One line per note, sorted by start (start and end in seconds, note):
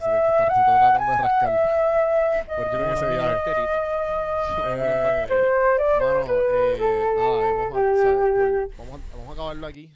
0.00 0.49 E5
0.49 0.98 F#5
0.98 1.23 G#5
1.23 1.45 F#5
1.45 2.43 E5
2.47 4.77 D#5
4.77 5.26 E5
5.29 5.78 C5
5.78 5.99 D5
5.99 6.24 C5
6.27 6.76 B4
6.78 7.72 A4
7.72 8.70 G4